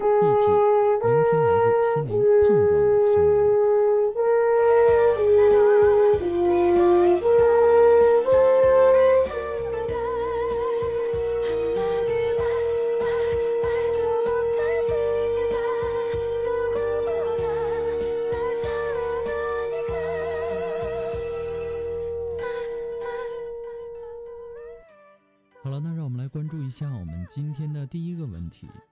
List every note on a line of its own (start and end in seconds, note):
0.00 1.01 G#4
1.01 2.04 A#4
2.09 4.15 G#4
4.15 5.15 A#4
5.15 6.19 G#4
6.20 7.21 F4
7.21 8.25 A#4
8.25 9.28 C5
9.32 24.83 A#4